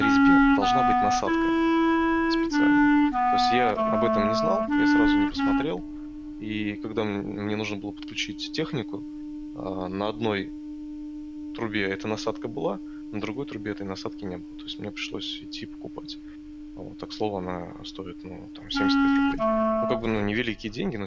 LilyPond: \new Staff \with { instrumentName = "clarinet" } { \time 4/4 \tempo 4 = 96 cis'4 b4 e'2 | d'4 b4 a4. d'8~ | d'8 cis'8 d'2.~ | d'1~ |
d'1~ | d'1~ | d'1~ | d'2 cis'4 a4 | }